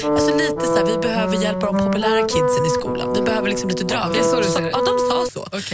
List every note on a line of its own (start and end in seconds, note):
0.00 0.55 D3
0.55 1.12 E3
1.14 1.71 F#3
1.71 1.99 G3
1.99 2.28 A3
2.29 2.83 B3
2.83 3.97 B2
4.02 4.71 E3
4.71 5.29 B3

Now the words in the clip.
Alltså lite så här, vi behöver hjälp av de populära kidsen i skolan. Vi behöver liksom lite drag. är så det? Ja, de sa så.